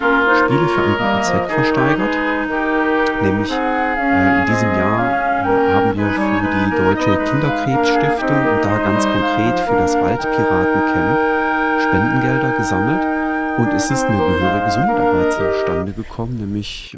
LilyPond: <<
  \new Staff \with { instrumentName = "flute" } { \time 4/4 \tempo 4 = 121 ais'8 c''8 cis''4 dis''4. cis''8 | b'4 ais'2 fis''4 | f''4 dis''4 f''4 g''4 | gis''2 dis''4 f''4~ |
f''8 dis''2 f''4.~ | f''8 g''2.~ g''8~ | g''1~ | g''4 f''4. dis''4. | }
  \new Staff \with { instrumentName = "oboe" } { \time 4/4 f'4 ais'2 gis'8 g'8 | gis'4 g'2 gis'4~ | gis'2. ais'4 | b'8 cis''8 b'8 ais'8 dis''8 b'4 ais'8 |
gis'8 g'4 c''2 ais'8~ | ais'1~ | ais'1 | c''2 ais'2 | }
  \new Staff \with { instrumentName = "clarinet" } { \time 4/4 cis'8 dis'8 f'4 ais4 dis'4~ | dis'1 | cis'4 gis4 cis'2 | dis'2.~ dis'8 d'8~ |
d'8 dis'2. d'8~ | d'8 dis'2.~ dis'8~ | dis'1~ | dis'2 d'4 g'4 | }
  \new Staff \with { instrumentName = "bassoon" } { \time 4/4 ais4. gis8 g8 f8 dis4 | gis4 dis2 c'4 | cis'4 c'4 cis'4 ais4 | gis8 g8 gis8 ais8 b8 gis4 ais8~ |
ais8 c'8 ais8 gis8 g8 gis8 f8 ais8~ | ais8 dis2.~ dis8~ | dis2 dis'4. d'8 | c'8 ais8 gis4 ais4 dis4 | }
>>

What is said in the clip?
Spiele für einen guten Zweck versteigert. Nämlich in diesem Jahr äh, haben wir für die Deutsche Kinderkrebsstiftung und da ganz konkret für das Waldpiratencamp Spendengelder gesammelt. Und es ist eine gehörige Summe dabei zustande gekommen, nämlich